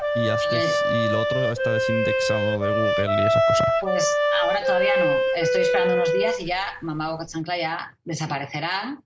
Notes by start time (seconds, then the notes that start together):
0.00 D5
1.55 C5
2.59 D5
3.05 E5
3.84 D5
4.61 C5
5.38 B4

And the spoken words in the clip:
Y, des- y lo otro está desindexado de Google y esas cosas. Pues ahora todavía no. Estoy esperando unos días y ya Mamá Boca Chancla ya desaparecerá.